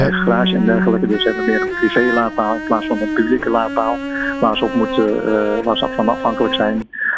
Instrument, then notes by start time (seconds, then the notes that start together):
cello
0.00 F#3
1.13 F#4
1.70 F4
2.23 D#4
3.42 C#4
4.53 C4
5.08 A#3
5.64 C4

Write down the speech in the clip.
eigen garage en dergelijke. Dus hebben meer een privé laadpaal in plaats van een publieke laadpaal. Waar ze op moeten, waar ze van afhankelijk zijn.